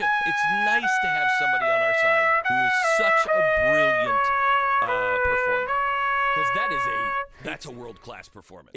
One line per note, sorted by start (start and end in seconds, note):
0.00 0.81 G#5
0.82 1.61 F#5
1.61 2.42 E5
2.44 2.83 F#5
2.83 3.24 E5
3.27 4.05 D#5
4.05 4.86 C#5
4.87 5.66 B4
5.66 7.29 C#5